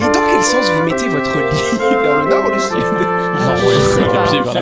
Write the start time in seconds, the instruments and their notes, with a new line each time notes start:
0.00 tuba D4, trombone F4, horn A4, trumpet D5
0.46 horn B4
0.88 tuba C4, trombone G4, horn C5, trumpet E5
1.33 tuba A#3
1.78 tuba A3, trombone C4, trumpet F5
2.25 tuba G3, trumpet E5
2.69 tuba F3, trombone A4, trumpet D5
3.58 tuba G3, trombone G4, horn B4
4.05 trombone F4